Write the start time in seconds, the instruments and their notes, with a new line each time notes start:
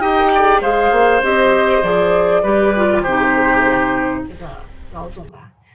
0.00 bassoon D#4, clarinet G4, oboe D#5, flute G5
0.34 oboe D5
0.60 bassoon G#3, clarinet G#4, oboe C5, flute F5
0.91 bassoon A#3
1.22 bassoon C4, clarinet G4, flute D#5
1.82 bassoon F3, clarinet G#4, flute D5
2.42 bassoon G3, clarinet G4, oboe B4
2.75 clarinet F4
3.02 bassoon C3, clarinet D#4, oboe G4, flute C5